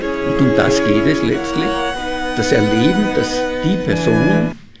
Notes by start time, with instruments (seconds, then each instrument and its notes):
0.00 cello C#4, viola E4, violin G#4 C#5
1.29 cello A#3, violin C#5 F#5
1.94 cello B3, viola D#4, violin B4
3.85 cello E3, viola D4, violin G#5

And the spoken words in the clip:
Und um das geht es letztlich, das Erleben, dass die Person